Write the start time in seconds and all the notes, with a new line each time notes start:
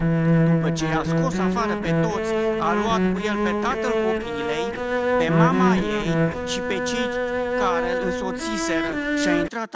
0.00 E3
0.78 D#3
1.05 E3
1.33 F#3
1.56 G#3
1.85 E3
2.11 A3
2.63 G#3
2.90 F#3
3.17 G#3
3.72 A3
4.21 A#3
4.76 B3
5.28 E3
5.50 F#3
5.79 G#3
6.05 E3
6.32 B3
8.39 E4
8.92 D4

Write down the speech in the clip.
după ce i-a scos afară pe toți, a luat cu el pe tatăl copilei, pe mama ei și pe cei care îl însoțiseră și a intrat